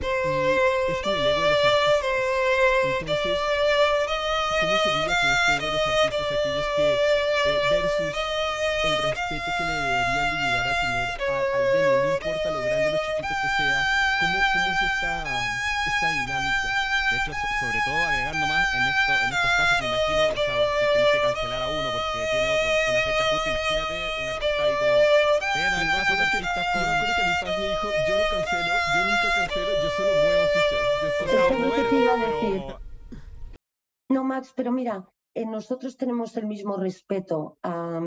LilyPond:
\new Staff \with { instrumentName = "violin" } { \time 4/4 \tempo 4 = 59 c''4 d''4 c''4 d''4 | dis''4 f''8 dis''8 d''2 | dis''4 f''2 cis''4 | dis''4 g''2 gis''4 |
g''4 gis''4 g''4 f''8 dis''8 | d''4 dis''2. | d''4 g''4 f''4 dis''4 | f''4 d''4.~ d''16 c''16 ais'4 | }